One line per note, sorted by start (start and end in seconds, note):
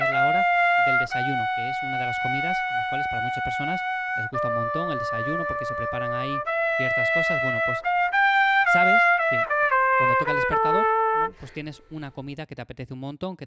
0.00 0.12 E5
0.12 1.07 F5
1.10 4.32 F#5
4.32 6.45 D5
6.45 7.80 E5
7.84 8.11 F5
8.12 8.65 G5
8.65 9.18 F5
9.18 9.45 E5
9.49 9.70 D5
9.70 10.24 C5
10.25 10.51 B4
10.51 11.32 A4